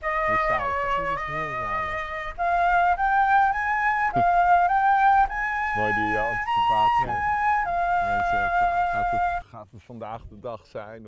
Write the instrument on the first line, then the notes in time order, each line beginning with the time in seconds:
flute
0.02 D#5
0.58 C#5
1.16 D#5
2.37 F5
2.96 G5
3.52 G#5
4.12 F5
4.67 G5
5.29 G#5
6.45 A#5
7.07 G#5
7.65 F5